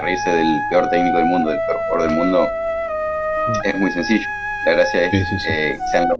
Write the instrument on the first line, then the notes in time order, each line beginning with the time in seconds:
flute
0.00 G#5
0.72 F#5
1.44 E5
2.88 D#5
3.59 G#5
5.77 F#5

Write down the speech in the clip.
reírse del peor técnico del mundo, del peor jugador del mundo, es muy sencillo. La gracia es Sí, sí, sí. eh, que sean los